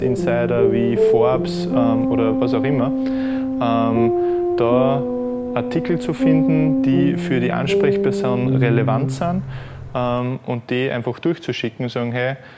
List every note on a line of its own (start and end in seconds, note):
0.00 0.17 G3
0.17 0.55 F3
0.56 0.93 G3
0.94 1.32 A3
1.32 1.69 F3
1.69 3.94 C4
3.95 4.69 F4
4.69 6.19 B3
6.19 6.91 C4
6.91 7.66 F3
7.67 8.42 G3
8.42 9.17 C3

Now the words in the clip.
Insider, wie Forbes ähm, oder was auch immer. da Artikel zu finden, die für die Ansprechperson relevant sind ähm, und die einfach durchzuschicken und sagen, hey,